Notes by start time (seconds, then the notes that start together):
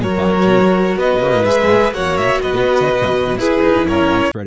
0.00 F#3 F#4 A#4 C#5
0.96 B3 B4 D#5
1.20 A#3
1.45 G#3 G#4 E5
1.91 A#3 F#4 C#5 F#5
2.17 E5
2.41 B3 B4 D#5
2.92 B2
3.36 E4 G#4 B4
3.61 D#4
3.88 C#4 A#4 C#5